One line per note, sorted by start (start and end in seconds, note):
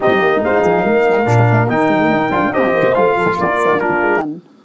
0.00 0.21 C4
0.00 1.25 D#4
0.00 0.41 G4
0.00 0.43 D#5
0.21 0.42 A#3
0.43 0.63 G#3
0.43 0.61 C5
0.43 1.69 F5
0.61 0.84 F3
0.61 0.81 G#4
0.81 1.25 A#3
0.81 2.50 A#4
1.25 1.68 A#2
1.25 1.67 D4
1.68 2.10 D#3
1.68 2.31 D#4
1.68 2.53 G5
2.10 2.31 D#4
2.31 2.53 D4
2.31 2.52 F4
2.53 2.74 C4
2.53 2.95 G4
2.53 3.16 C5
2.53 2.94 D#5
2.74 2.95 A#3
2.94 3.15 A3
2.94 3.79 F4
2.94 3.37 F5
3.15 3.37 F3
3.15 3.38 A4
3.38 4.01 A#3
3.38 3.80 A#4
3.38 3.80 D5
3.79 4.21 D4
3.79 4.21 F4
3.79 4.21 A#4
4.01 4.21 G#3